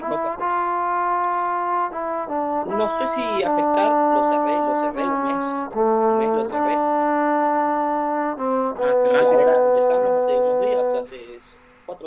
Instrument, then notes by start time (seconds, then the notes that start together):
trombone
0.00 E4
0.39 F4
1.91 E4
2.28 D4
2.69 E4
3.43 D4
4.94 C#4
5.74 A3
6.50 D4
8.36 C4
8.77 B3